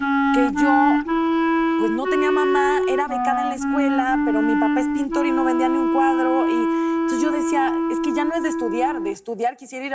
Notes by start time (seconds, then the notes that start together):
0.00 C#4
0.52 D4
1.04 E4
2.01 F#4
3.06 B3
3.56 C#4
4.06 D4
5.08 E4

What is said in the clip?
que yo pues no tenía mamá, era becada en la escuela, pero mi papá es pintor y no vendía ni un cuadro. Y entonces yo decía, es que ya no es de estudiar, de estudiar quisiera ir